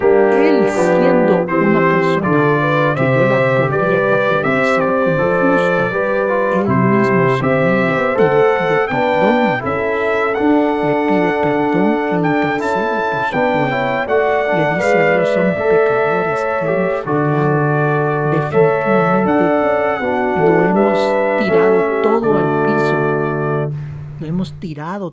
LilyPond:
<<
  \new Staff \with { instrumentName = "trumpet" } { \time 4/4 \tempo 4 = 81 g'2 c''4 d''4 | e''4 d''4 e''8 d''4.~ | d''4 c''4 e''4 fis''4 | g''4 e''4 fis''2~ |
fis''8 g''8 a''4 g''4 fis''4 | f''8 e''2~ e''8 d''4~ | d''4 e''4 fis''2 | e''2 d''2 | }
  \new Staff \with { instrumentName = "horn" } { \time 4/4 d'2 g'4 a'8 b'8 | c''4 b'4 c''2 | b'4 g'4 c''2 | b'4 a'2.~ |
a'2 b'8 cis''8 d''4~ | d''2 cis''4 a'4~ | a'4 cis''4 d''4 fis'4 | b'4 a'8 g'8 fis'2 | }
  \new Staff \with { instrumentName = "trombone" } { \time 4/4 ais4 b4 c'4 f'4 | g'2. a'4 | g'8 f'8 e'4 g'4 a'4 | d'4 e'4 d'2~ |
d'4 e'4 d'8 e'8 fis'8 d'8 | b'4 a'4. g'8 fis'4~ | fis'4 a'2 d'4~ | d'4 cis'4 a2 | }
  \new Staff \with { instrumentName = "tuba" } { \time 4/4 g4 f4 e4 d4 | c4 g4 c'4 f4 | g4 c4 c'8. b16 a4 | b4 cis'4 d'2~ |
d'4 cis'4 b4 a4 | gis4 a2 d4~ | d4 a4 d'8 cis'8 b8 a8 | g4 a4 d2 | }
>>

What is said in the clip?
él siendo una persona que yo la podría categorizar como justa, él mismo se humilla y le pide perdón a Dios le pide perdón e intercede por su pueblo. Le dice a Dios, somos pecadores, te hemos fallado, definitivamente lo hemos tirado todo al piso, lo hemos tirado